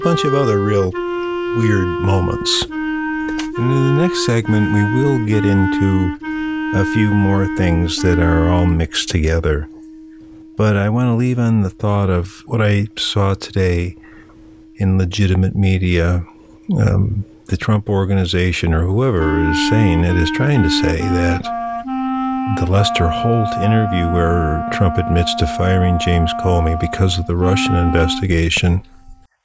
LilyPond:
\new Staff \with { instrumentName = "clarinet" } { \time 4/4 \tempo 4 = 68 g'4 f'2 dis'4 | f'4 dis'4 d'4 dis'4~ | dis'4 d'4 dis'2~ | dis'1~ |
dis'1~ | dis'4.~ dis'16 d'4 dis'8 d'8 c'16~ | c'16 ais8 c'4 ais2~ ais16~ | ais2. c'4 | }